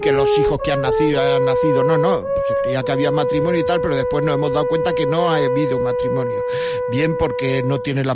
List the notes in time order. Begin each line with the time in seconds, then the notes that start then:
0.00 G#4
0.58 C#5
0.84 A4
1.12 B4
2.22 C#5
2.80 B4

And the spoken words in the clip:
que los hijos que han nacido hayan nacido, no, no, se creía que había matrimonio y tal, pero después nos hemos dado cuenta que no ha habido matrimonio. Bien porque no tiene la